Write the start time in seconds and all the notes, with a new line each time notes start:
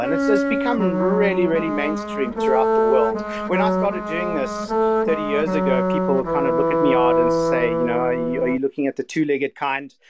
0.01 C#4
0.78 F#3
1.52 G#3
2.36 A3
3.13 G#3
3.50 F#3
3.89 G#3
4.68 A3
5.05 G#3
5.45 F#3
6.23 E3